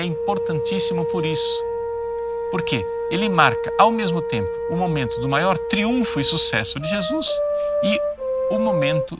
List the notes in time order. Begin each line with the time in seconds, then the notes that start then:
0.00 A#4
6.80 D#5
7.26 D5
8.18 C5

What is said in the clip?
é importantíssimo por isso. Por quê? Ele marca, ao mesmo tempo, o momento do maior triunfo e sucesso de Jesus e o momento